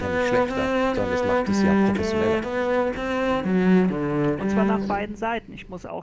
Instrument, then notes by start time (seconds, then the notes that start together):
cello
0.00 B3
0.48 C4
0.96 B3
1.46 G3
1.97 A3
2.43 B3
2.96 C4
3.43 F#3
3.89 D3
4.39 G3